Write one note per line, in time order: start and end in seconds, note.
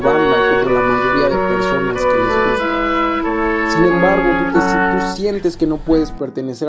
0.00 0.66 A#3
0.00 2.59 F#4
0.00 0.65 C#5
0.00 0.65 F#5
0.65 1.30 B3
0.65 1.30 B4
0.65 1.29 D5
1.29 1.95 F#3
1.29 1.94 A#4
1.29 1.93 C#5
1.94 2.27 B3
1.94 3.23 B4
1.94 2.59 D5
2.27 2.57 A3
2.57 3.21 G#3
2.57 3.88 E4
2.57 3.23 E5
3.23 3.89 A3
3.23 3.87 A4
3.23 4.52 C#5
3.88 4.53 F3
3.88 5.17 C#4
3.88 4.53 G#4
4.52 5.18 F#3
4.52 5.18 F#4
4.52 5.16 A4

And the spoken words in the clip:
banda como la mayoría de personas que les gusta. Sin embargo, tú, te, tú sientes que no puedes pertenecer